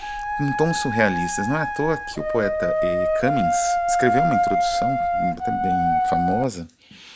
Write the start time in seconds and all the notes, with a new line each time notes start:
0.00 G#5
2.15 D#5
3.19 F5
5.37 F#5